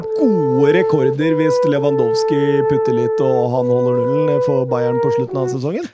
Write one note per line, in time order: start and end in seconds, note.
0.00 1.18 A4
1.19 1.74 B4
1.74 3.50 A4
3.53 4.68 B4
4.68 5.27 A#4
5.28 5.57 F#4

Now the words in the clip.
gode rekorder hvis Lewandowski putter litt og han holder nullen for Bayern på slutten av sesongen.